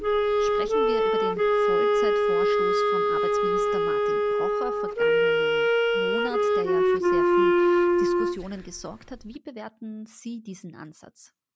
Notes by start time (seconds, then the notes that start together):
0.00 G#4
0.67 A4
1.35 G#4
4.96 A#4
6.30 G#4
6.64 F#4
7.00 F4